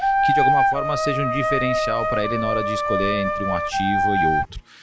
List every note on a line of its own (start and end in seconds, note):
0.00 0.74 G5
0.74 2.22 D#5
2.22 3.70 D5
3.71 4.45 G5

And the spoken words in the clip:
que de alguma forma seja um diferencial para ele na hora de escolher entre um ativo e outro.